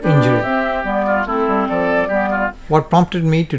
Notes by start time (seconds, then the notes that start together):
0.00 B3 D4 G4 D5
0.42 C4 E5
0.83 G3 B3 D5
1.06 F4
1.25 A3 C4 E4 A4
1.47 G3
1.68 F3 A4 D5
2.08 G3 B3 G4
2.30 F4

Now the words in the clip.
injury. What prompted me to